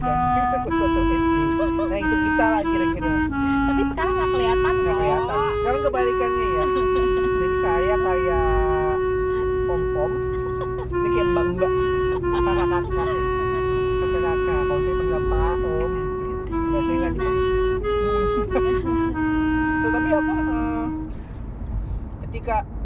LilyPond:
\new Staff \with { instrumentName = "clarinet" } { \time 4/4 \tempo 4 = 91 b4 e'2 dis'4 | e'8 dis'8 cis'4 fis'2 | gis'4 fis'2.~ | fis'1~ |
fis'8 f'4 fis'4 f'4 fis'8~ | fis'1~ | fis'4 e'4 fis'4 gis'4 | fis'8 e'8 dis'2. | }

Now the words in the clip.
gandeng kelas 1 SD nah itu kita lah kira-kira. Tapi sekarang nggak kelihatan nggak kok. Kelihatan sekarang kebalikannya ya. Jadi saya kayak om-om. Dia kayak mbak-mbak. Kakak-kakak. Kakak-kakak. Kalau saya panggil pak om gitu. Nggak saya nggak dipanggil. Nun. Tuh, tapi apa eh, ketika